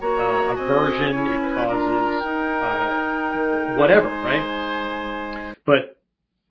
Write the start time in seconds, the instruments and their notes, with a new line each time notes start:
0.00 bassoon A#3, clarinet F#4, oboe C#5, flute A#5
0.54 bassoon C4, oboe D#5, flute G#5
1.11 bassoon C#4, clarinet E4, oboe C#5
1.42 oboe B4
1.66 bassoon D4, clarinet F4, oboe A#4, flute A#5
2.19 bassoon D#4, clarinet D#4, flute G5
3.33 bassoon D#3
3.86 bassoon G#3, oboe C5, flute G#5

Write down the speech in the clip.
uh, aversion, it causes uh, whatever, right? But